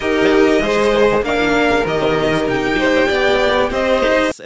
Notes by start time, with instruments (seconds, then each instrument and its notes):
0.00 cello D#4, viola G4, violin A#4 D#5
0.60 cello G#3, viola G#4, violin C5
1.22 cello A#3, viola D4, violin A#4 F5
1.85 cello D#3, viola G4, violin D#5
2.47 cello D#4, violin G5
2.78 violin C5
3.08 cello B3, violin D5
3.70 cello C4, violin C5 D#5
4.01 cello D#4